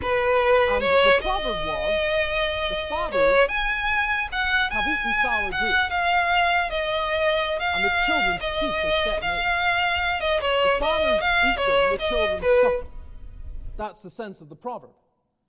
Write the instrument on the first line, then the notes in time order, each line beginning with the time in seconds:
violin
0.02 B4
0.80 C#5
1.21 D#5
3.11 C#5
3.48 G#5
4.32 F#5
4.70 G#5
5.51 F#5
5.90 F5
6.70 D#5
7.59 F5
8.40 D#5
9.21 F5
10.20 D#5
10.40 C#5
10.82 D#5
11.20 F5
11.56 C#5
11.99 D#5
12.42 B4